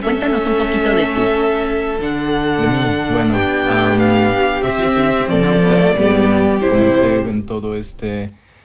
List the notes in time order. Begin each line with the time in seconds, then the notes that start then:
0.00 A3 C#4 A4 E5
1.99 D3 D4 F#5
3.30 B3 G4 G5
3.98 F5
4.62 C4 E5
5.27 F3 A4 D5
5.62 B3
5.77 A3
5.96 G3 B3 G4
6.61 C3 E4 C5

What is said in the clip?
Cuéntanos un poquito de ti. De mí, bueno, pues sí, soy un psiconauta. Eh, comencé en todo este